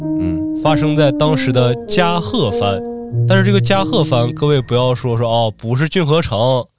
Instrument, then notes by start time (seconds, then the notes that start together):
tuba
0.00 D#4
0.64 D4
1.24 C4
1.55 A#3
1.86 G#3
2.48 A#3
3.11 A#2
3.74 D#3